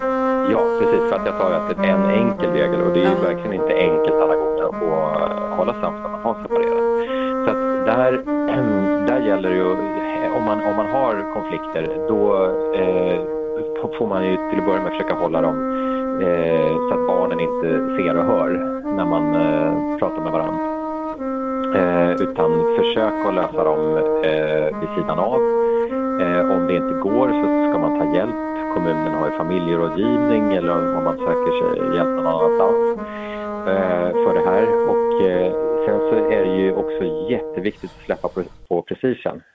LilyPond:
\new Staff \with { instrumentName = "bassoon" } { \time 4/4 \tempo 4 = 51 c'8 ais8 gis8 g8 f4 dis4 | gis4. ais8 c'4 d'4 | dis'2 dis2 | dis'4 c'4 b4 c'4 |
d'4 dis'4 c'4 ais8 dis'8 | dis4 gis8 ais8 c'4 d'4 | dis'4. d'8 c'8 b8 c'8 ais8 | gis4 ais4 dis2 | }